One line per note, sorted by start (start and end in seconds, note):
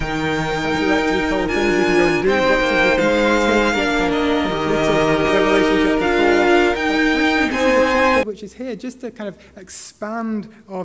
0.00 0.74 D#3
0.00 1.49 D#4
0.00 2.25 A#4
0.00 1.48 G5
0.76 1.48 D#4
1.48 2.23 D4
1.48 2.24 F4
1.48 2.23 G#5
2.25 2.60 C4
2.25 3.75 D#4
2.25 3.73 C5
2.25 2.98 G5
2.60 2.97 A#3
2.98 3.74 G#3
2.98 4.10 F5
3.73 4.49 A#3
3.73 4.50 D4
3.73 7.48 A#4
4.12 5.99 D#5
4.50 5.25 D#3
4.50 6.00 G4
5.28 5.98 D#4
5.98 6.73 D4
5.98 6.74 F4
5.98 6.75 F5
6.74 8.23 D#4
6.74 7.50 D#4
6.74 7.50 G5
7.50 8.23 C4
7.50 8.23 C5
7.50 8.23 G#5